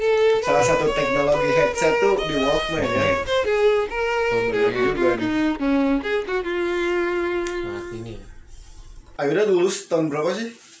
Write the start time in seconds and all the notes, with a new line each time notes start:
0.00 A4
0.42 B4
0.86 C#5
1.32 B4
1.73 A#4
2.18 D#5
2.82 C#5
3.26 C5
3.45 G#4
3.89 A#4
4.52 G#4
4.74 F#4
4.96 F4
5.18 D#4
5.59 C#4
6.03 G#4
6.27 F#4
6.43 F4